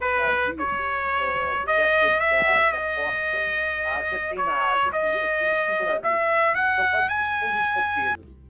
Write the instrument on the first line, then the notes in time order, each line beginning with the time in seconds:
trumpet
0.00 B4
0.58 C#5
1.66 D#5
2.19 E5
2.72 D#5
4.36 C#5
4.92 D#5
6.03 E5
6.54 F#5
7.09 G#5